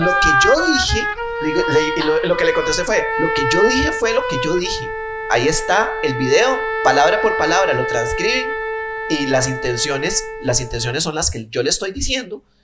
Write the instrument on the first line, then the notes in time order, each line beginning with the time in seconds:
oboe
0.00 G4
0.56 F#4
0.87 G#4
1.16 A#4
2.31 B4
2.90 A4
4.03 B4
4.63 A4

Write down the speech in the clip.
lo que yo dije, le digo- le- y lo, lo que le contesté fue, lo que yo dije fue lo que yo dije. Ahí está el video, palabra por palabra, lo transcriben y las intenciones, las intenciones son las que yo le estoy diciendo